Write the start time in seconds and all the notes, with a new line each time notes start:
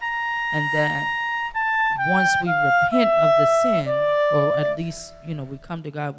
0.00 A#5
1.53 A5
1.97 G5
2.45 F5
2.90 E5
3.85 D5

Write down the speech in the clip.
And that once we repent of the sin or at least you know we come to god